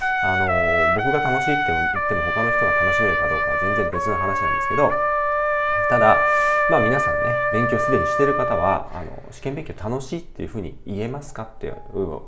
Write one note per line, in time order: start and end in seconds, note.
0.00 0.48 F#5
0.48 0.97 E5
0.98 1.94 F#5
1.94 3.91 D5
3.93 4.90 C#5
4.90 8.83 D5